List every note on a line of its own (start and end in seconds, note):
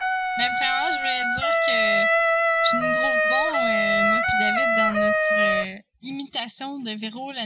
0.00 1.40 F#5
1.40 2.80 E5
2.80 3.51 D#5
3.52 4.23 E5
4.23 4.56 F#5
4.56 4.91 E5
4.93 5.64 D#5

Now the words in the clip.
Mais premièrement, je voulais dire que je nous trouve bon, euh, moi puis David, dans notre euh, imitation de Véro la,